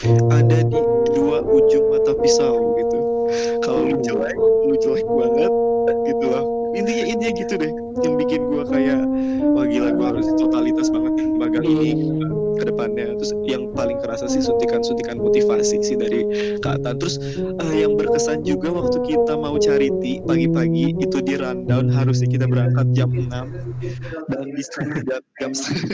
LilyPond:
\new Staff \with { instrumentName = "tuba" } { \time 4/4 \tempo 4 = 83 ais,4 ais4 a4 ais4~ | ais2 a4 ais4~ | ais2. b4 | c'4 d'4 dis'2 |
dis4 gis2 cis'8. c'16 | ais4 gis2 cis4 | fis8 gis8 ais8 fis8 b8 ais8 gis8 fis8 | e4 fis4 b,2 | }